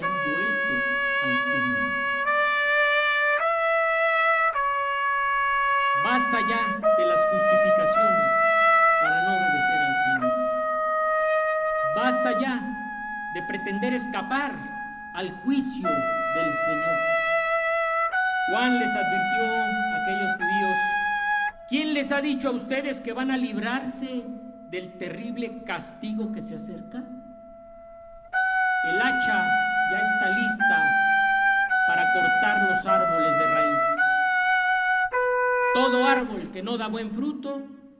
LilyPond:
\new Staff \with { instrumentName = "trumpet" } { \time 4/4 \tempo 4 = 53 cis''2 d''4 e''4 | cis''2 dis''4 e''4 | fis''4 dis''2 gis''4~ | gis''2 e''2 |
fis''2 gis''4 e''4~ | e''1~ | e''4 fis''2 g''4 | fis''4 e''4 fis''4 b'4 | }